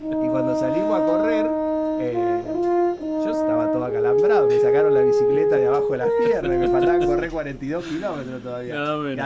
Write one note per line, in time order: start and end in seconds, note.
0.00 2.11 D#4
2.11 2.43 F4
2.45 2.54 D#4
2.54 2.96 F4
2.99 3.85 D#4
3.87 6.00 G#4
6.00 6.41 A#4
6.41 7.26 F4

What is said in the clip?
Y cuando salimos a correr, eh, yo estaba todo acalambrado, me sacaron la bicicleta de abajo de las piernas y me faltaban correr 42 kilómetros todavía.